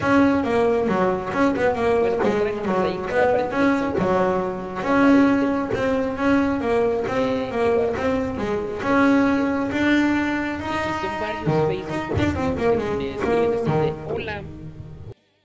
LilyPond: \new Staff \with { instrumentName = "double bass" } { \time 4/4 \tempo 4 = 136 cis'4 ais4 fis4 cis'8 b8 | ais4 gis4 fis4 b4 | cis'4 fis2 cis'4~ | cis'4 c'4 cis'4 ais4 |
c'4 ais4 c'4 gis4 | cis'2 d'2 | dis'2 dis4 dis'8 d'8 | c'8 ais8 gis4 ais4 dis4 | }